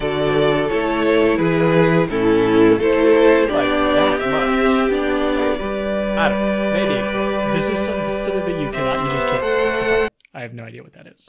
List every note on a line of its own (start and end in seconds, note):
0.00 0.69 D3
0.00 0.70 F#4
0.00 1.37 A4
0.00 0.68 D5
0.68 1.38 A3
0.68 2.09 E4
0.68 1.37 C#5
1.37 2.08 E3
1.37 2.07 G#4
1.37 2.07 B4
2.09 2.78 A2
2.09 2.79 C#4
2.09 2.79 E4
2.09 2.80 A4
2.78 3.48 A3
2.78 3.49 E4
2.78 3.46 A4
2.78 3.49 C5
3.46 4.20 B3
3.46 4.19 D4
3.46 5.55 G4
3.46 4.18 D5
4.18 4.89 C4
4.18 4.90 C4
4.18 4.88 E5
4.89 5.59 B3
4.89 5.59 D4
4.89 8.72 D5
5.58 8.72 G3
5.58 9.42 G4
5.58 8.72 B4
8.72 9.06 C4
8.72 10.08 C5
8.72 9.42 E5
9.06 9.40 B3
9.40 10.08 A3
9.40 10.08 A4
9.40 10.08 F#5